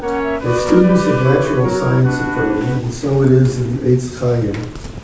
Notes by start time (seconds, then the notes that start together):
0.00 A#3 C#4 C#5 F#5
0.22 E5
0.39 B3 F#4 B4 D5
0.64 A#4
0.82 G3 G4 B4
1.22 E3 C#5
1.63 F#3 F#4 A#4
1.84 E4
2.02 B2 D4 F#4 B4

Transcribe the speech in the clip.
As students of natural science affirm, and so it is in Eitz Chaim,